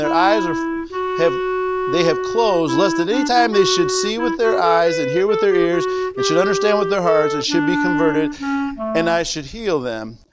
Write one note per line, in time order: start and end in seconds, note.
0.00 0.88 E4
0.90 2.64 F#4
2.64 3.08 E4
3.08 3.29 D4
3.30 3.49 E4
3.49 4.14 F#4
4.15 4.37 E4
4.40 4.61 F#4
4.61 4.81 A4
4.81 5.25 B4
5.26 5.47 A4
5.48 5.68 G4
5.68 6.12 F#4
6.14 7.01 G4
7.01 7.45 A4
7.47 8.35 D4
8.37 8.74 C#4
8.74 9.18 A3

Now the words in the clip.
their eyes are have they have closed, lest at any time they should see with their eyes, and hear with their ears, and should understand with their hearts, and should be converted, and I should heal them.